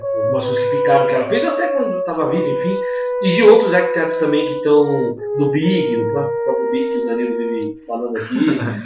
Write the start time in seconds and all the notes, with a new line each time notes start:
0.00 C#5
0.41 B4
1.25 C#5
2.14 B4
4.73 A#4
5.17 G#4
5.61 A#4